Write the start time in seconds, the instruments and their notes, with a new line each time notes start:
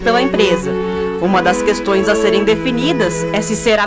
0.00 cello F#3, viola F#4, violin A4 C#5
0.31 violin G#4 B4
0.60 viola C#4, violin F#4 A4
1.22 cello G#3, viola B3, violin E4 B4
1.84 viola A3, cello A3, violin C#5
2.44 cello E3, viola G#3, violin B4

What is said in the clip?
pela empresa. Uma das questões a serem definidas é se será